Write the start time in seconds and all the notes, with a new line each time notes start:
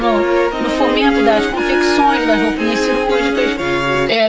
0.00 A#3 F4 A#4 C#5
0.51 C4 D#4 D#5
0.77 G#4
1.02 C#4 F5
1.28 D#4 F#5
1.53 D4 F4 A#4 G#5
2.02 D#4 F#5
2.56 C4 G#4 G#5
3.06 C#4 F5
3.34 D#4 F#5
3.56 C#3 F4 C#5 F5
3.85 F#4